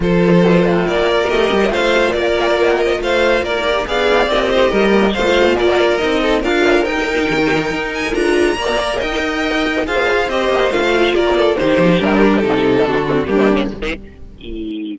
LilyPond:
<<
  \new Staff \with { instrumentName = "violin" } { \time 4/4 \tempo 4 = 140 c''2 d''4 dis''4 | f''4 d''4. dis''8 f''4 | d''4 f''4 dis''2 | f''4 d''4 dis''4 f''4 |
g''2~ g''8 gis''8 ais''4~ | ais''4 g''2 f''4 | dis''4 f''4 d''4 c''4 | ais'4 a'2 g'4 | }
  \new Staff \with { instrumentName = "violin" } { \time 4/4 a'2 ais'2 | c''4 ais'2 c''4 | ais'4 d''4. c''8 ais'4 | c''4 ais'4. a'8 ais'4~ |
ais'1 | d''4 dis''2 c''4~ | c''2 ais'8 a'8 g'4~ | g'2 fis'4 d'4 | }
  \new Staff \with { instrumentName = "viola" } { \time 4/4 f'2. g'4 | f'1~ | f'8 g'8 gis'4 g'2 | f'2 dis'4 f'4 |
dis'2. f'4 | ais'2. gis'4 | g'4 f'2 dis'4 | d'4 dis'4 d'8 c'8 ais4 | }
  \new Staff \with { instrumentName = "cello" } { \time 4/4 f2 ais4 a8 g8 | a4 ais2 a4 | ais4 b4 c'4 g4 | a4 ais4 c'4 d'4 |
dis'4 dis4 dis'4 d'4 | ais4 dis'2 f'4 | c'8 ais8 a4 ais4 dis8 f8 | g4 c4 d4 g4 | }
>>